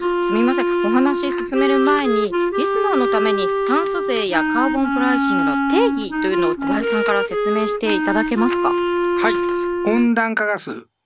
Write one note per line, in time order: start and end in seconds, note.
0.00 1.51 F4
1.52 2.01 G4
2.01 2.26 G#4
2.29 2.51 F4
2.51 4.27 G4
4.28 4.79 D#4
4.80 6.06 C#4
6.08 6.29 D#4
6.29 6.55 F4
6.56 6.80 C#4
6.80 7.29 A#4
7.29 7.79 G#4
7.82 8.32 D#4
8.34 10.07 F4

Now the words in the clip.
すみません。お話進める前にリスナーのために炭素税やカーボンプライシングの定義というのを小林さんから説明していただけますか？はい。温暖化ガス